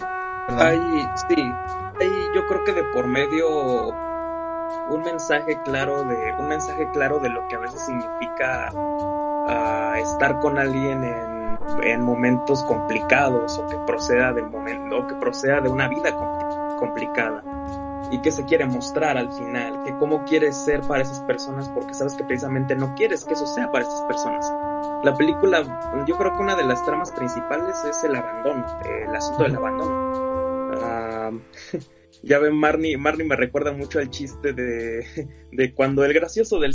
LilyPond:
\new Staff \with { instrumentName = "trombone" } { \time 4/4 \tempo 4 = 62 fis'2 gis'4. fis'8 | e'2 fis'2 | e'4 d'2 e'4 | d'2. cis'4 |
d'2 cis'2~ | cis'1 | d'2~ d'8 e'8 f'4 | e'2 d'8 c'4. | }